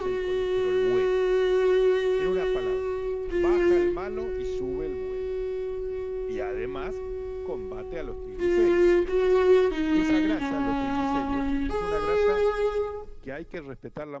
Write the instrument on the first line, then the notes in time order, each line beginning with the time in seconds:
viola
0.00 F#4
3.30 F4
3.96 F#4
8.39 F4
9.08 F#4
9.71 D#4
10.38 C#4
11.69 G#4